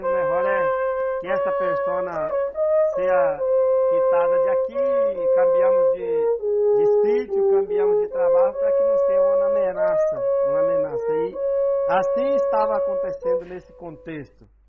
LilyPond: \new Staff \with { instrumentName = "horn" } { \time 4/4 \tempo 4 = 143 c''2. cis''4~ | cis''4 dis''8 cis''8 dis''4 cis''4 | c''2.~ c''16 cis''8.~ | cis''16 c''2 ais'4 gis'8.~ |
gis'4~ gis'16 g'4 gis'4 c''8.~ | c''16 cis''2. dis''8.~ | dis''16 cis''4.~ cis''16 ais'4 cis''4~ | cis''2.~ cis''8 b'8 | }